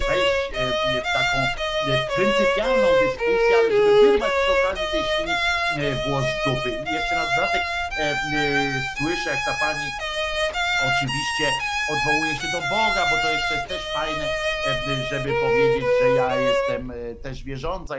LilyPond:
\new Staff \with { instrumentName = "violin" } { \time 4/4 \tempo 4 = 114 cis''4 dis''4 f''4 dis''4 | cis''4 c''4 ais'4 gis'4 | cis''4 dis''4 f''4 dis''4~ | dis''4 f''2 g''4~ |
g''4 gis''2 dis''4 | f''4 ais''4 gis''4. fis''8 | f''2 dis''2~ | dis''4 ais'4 b'4 cis''4 | }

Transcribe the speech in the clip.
wejść w taką pryncypialną dyskusję, ale żeby wyrwać przy okazji tej świni włos z dupy. Jeszcze na dodatek słyszę, jak ta pani Oczywiście odwołuje się do Boga, bo to jeszcze jest też fajne, e, żeby powiedzieć, że ja jestem e, też wierząca